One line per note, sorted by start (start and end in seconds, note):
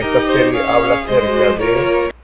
0.00 0.54 D#4
0.00 0.53 G4
0.00 0.26 A#4
0.00 0.53 D#5
0.26 0.51 C5
0.51 1.07 C#4
0.51 1.27 G#4
0.51 1.03 C#5
0.51 1.06 F5
1.06 1.57 G#3
1.06 1.58 C5
1.06 1.59 D#5
1.27 1.54 F#4
1.57 2.10 A#3
1.57 2.11 F4
1.57 2.11 A#4
1.57 2.11 C#5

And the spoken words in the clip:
Esta serie habla acerca de